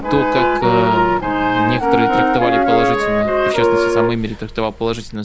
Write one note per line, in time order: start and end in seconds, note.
0.00 0.59 G#3
0.00 0.33 D#4
0.00 0.60 B4
0.00 0.61 G#5
0.33 0.60 F4
0.60 1.21 F#3
0.60 0.89 F#4
0.60 1.19 A#4
0.60 1.19 A#5
0.91 1.20 F4
1.20 1.79 G#3
1.20 1.79 D#4
1.20 1.80 C5
1.20 1.78 G#5
1.78 2.07 A#3
1.78 2.07 C#4
1.78 2.39 A#4
1.78 2.37 F#5
2.07 2.36 C4
2.07 2.37 D#4
2.37 2.94 C#4
2.37 2.50 F4
2.37 2.65 G#4
2.37 2.95 F5
2.50 2.64 F#4
2.65 3.24 G#4
2.65 3.24 C#5
2.94 3.53 G#3
2.94 3.54 D#5
3.24 3.53 F#4
3.24 3.53 C5
3.53 4.13 A#3
3.53 4.16 F4
3.53 4.12 A#4
3.53 4.13 C#5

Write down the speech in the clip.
то, как э, некоторые трактовали положительно, и в частности сам Эмери трактовал положительно